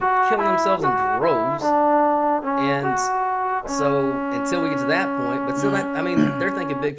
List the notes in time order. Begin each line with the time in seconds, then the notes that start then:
0.01 F#4
0.38 E4
0.83 F#4
1.22 E4
1.61 D4
2.42 C#4
2.82 F#4
3.67 C#4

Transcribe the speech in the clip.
killing themselves in droves. And so until we get to that point, but still, that I mean, they're thinking big